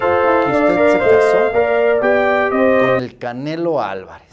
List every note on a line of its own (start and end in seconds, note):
0.00 0.24 F4
0.00 0.75 A4
0.00 0.50 C5
0.00 1.98 F5
0.24 0.49 E4
0.49 0.99 D4
0.49 1.00 D5
0.76 0.99 A#4
0.99 1.52 A3
0.99 1.50 C5
0.99 1.51 D#5
1.52 2.01 A#3
1.52 2.01 A#4
1.52 2.52 D5
2.01 2.51 B3
2.01 2.99 G4
2.01 2.50 G5
2.50 2.99 C4
2.50 2.99 C5
2.50 2.99 D#5